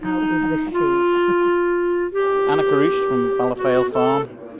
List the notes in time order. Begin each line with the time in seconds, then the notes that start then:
0.00 D#4
0.71 F4
2.11 G4
3.55 F#4
3.91 A4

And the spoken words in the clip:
out with the sheet. Anna Carouche from Balafale Farm,